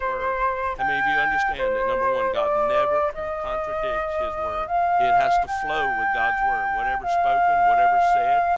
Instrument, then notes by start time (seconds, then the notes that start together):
flute
0.00 C5
0.77 G5
1.58 C5
2.33 D5
3.13 D#5
4.67 F5
5.47 G5
7.02 F5